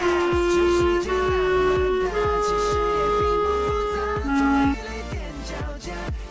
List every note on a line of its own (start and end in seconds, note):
0.00 1.05 F4
1.05 2.11 F#4
2.11 4.22 G#4
4.23 4.74 C#4